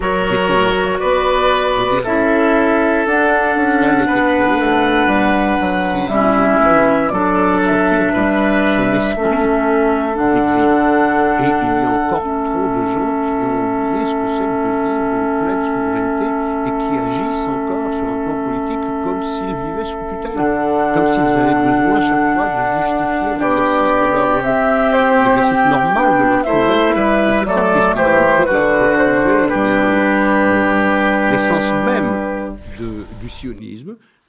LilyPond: <<
  \new Staff \with { instrumentName = "flute" } { \time 4/4 \tempo 4 = 59 cis''4 d''4 e''4 fis''4~ | fis''2 e''4 d''8 e''8~ | e''2 fis''2 | e''1~ |
e''1 | fis''2. d''4 | e''8 c''8 g''4 e''4 d''8 c''8 | b'8 c''8 b'2. | }
  \new Staff \with { instrumentName = "oboe" } { \time 4/4 ais'4 b'4 a'2 | b'2 e'4 a'4 | b'4 a'2.~ | a'1~ |
a'1~ | a'2. g'4~ | g'2 c''8 b'8 a'8 g'8 | fis'4 g'2. | }
  \new Staff \with { instrumentName = "clarinet" } { \time 4/4 fis'2 e'4 d'4~ | d'2 cis'4 d'4~ | d'4 cis'4 d'2 | cis'1~ |
cis'1 | d'1 | c'4. d'8 e'4 a4 | d'1 | }
  \new Staff \with { instrumentName = "bassoon" } { \time 4/4 fis4 b4 cis'4 d'8 cis'8 | b8 a8 g8 fis8 g8 e8 fis4 | g4 a4 d2 | a1~ |
a1 | d2 d'4 b4 | c'4. b8 a8 g8 fis8 e8 | d4 g2. | }
>>